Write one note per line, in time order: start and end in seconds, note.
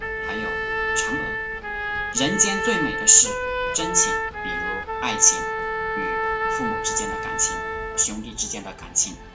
0.00 1.62 A4
1.62 2.15 G#4
2.15 3.23 A4
3.24 3.77 B4
3.77 4.31 A4
4.33 4.86 G#4
4.86 8.07 A4